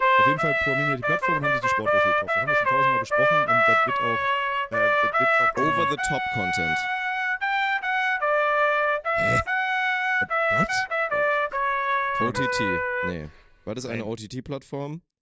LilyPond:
\new Staff \with { instrumentName = "trumpet" } { \time 4/4 \tempo 4 = 146 c''4 e''4. d''8 c''8 d''8 | c''8 d''4 e''8 d''8 c''4 d''8~ | d''8 e''4 cis''2 d''8~ | d''8 e''4 cis''4 fis''4.~ |
fis''2 g''4 fis''4 | d''2 e''4 fis''4~ | fis''4 e''4 fis''8 e''8 d''4 | cis''2 b'2 | }